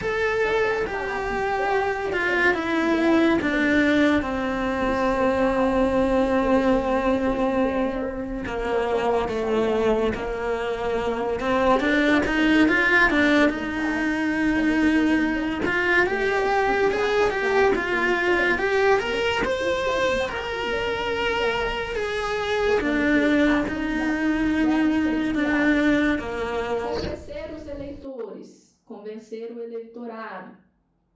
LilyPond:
\new Staff \with { instrumentName = "cello" } { \time 4/4 \tempo 4 = 71 a'4 g'4. f'8 e'4 | d'4 c'2.~ | c'2 ais4 a4 | ais4. c'8 d'8 dis'8 f'8 d'8 |
dis'2~ dis'8 f'8 g'4 | gis'8 g'8 f'4 g'8 ais'8 c''4 | ais'2 gis'4 d'4 | dis'2 d'4 ais4 | }